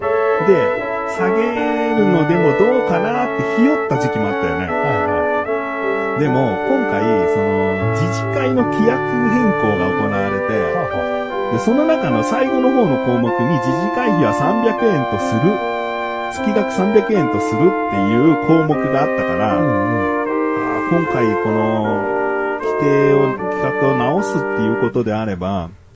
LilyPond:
<<
  \new Staff \with { instrumentName = "trumpet" } { \time 4/4 \tempo 4 = 77 e''2 fis''4 e''8 fis''16 g''16 | e''4 fis''4 e''8 d''8 e''4 | fis''4 e''2 d''4~ | d''2 g''2~ |
g''4 a''2 g''4~ | g''2 f''2 | dis''4 d''4 c''2 | ais'4 c''4 d''4 ais'4 | }
  \new Staff \with { instrumentName = "horn" } { \time 4/4 cis''8 b'8 a'2 b'4 | a'2 gis'4 a'4~ | a'2~ a'8 g'8 fis'4 | a'4 b'8 c''8 d''8 b'8 c''4~ |
c''2 d''2~ | d''4 c''8 ais'8 a'4 ais'4 | c''4. ais'4 a'16 g'16 a'4 | g'4 fis'8 g'8 a'4 g'4 | }
  \new Staff \with { instrumentName = "trombone" } { \time 4/4 a'4 e'8 cis'8 d'2 | cis'4 d'8 cis'8 d'4 cis'4 | d'2 cis'4 d'4~ | d'4 g'4. f'8 e'8 f'8 |
g'8 e'8 f'2.~ | f'4 e'4 f'2 | g'4 f'4 g'4 f'8 dis'8 | d'4 dis'4 d'2 | }
  \new Staff \with { instrumentName = "tuba" } { \time 4/4 a8 b8 cis'8 a8 d'8 d8 a4~ | a4 d'8 cis'8 b4 a8 g8 | fis8 g8 a4 a,4 d4 | d'8 c'8 b8 a8 b8 g8 c'8 d'8 |
e'8 c'8 f'8 e'8 d'8 c'8 ais8 c'8 | ais4 c'8 cis'8 dis'4 d'4 | c'4 d'4 dis'4 f'4 | ais4 a8 g8 fis4 g4 | }
>>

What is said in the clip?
で、下げるのでもどうかなってひよった時期もあったよね。はいはいはでも、今回、その、自治会の規約変更が行われてい。、はあ、はあは で、その中の最後の方の項目に自治会費は300円とする、月額300円とするっていう項目があったから、あ、うんうん。あー今回この規定を、規格を直すっていうことであれば、